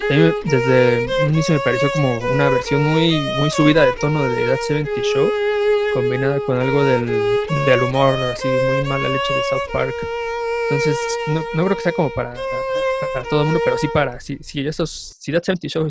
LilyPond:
\new Staff \with { instrumentName = "violin" } { \time 4/4 \tempo 4 = 136 gis'4 ais'4. c''8 cis''4~ | cis''4 b'4 ais'4 dis''4 | cis''8 b'8 ais'2 gis'4~ | gis'2. ais'4 |
gis'4 cis''4 dis''4 c''4 | cis''2 ais'2~ | ais'1 | c''2 ais'2 | }